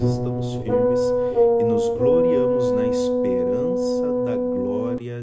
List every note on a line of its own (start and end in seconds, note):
0.00 0.65 B2
0.68 1.34 B3
1.34 1.98 A#3
1.98 4.98 B3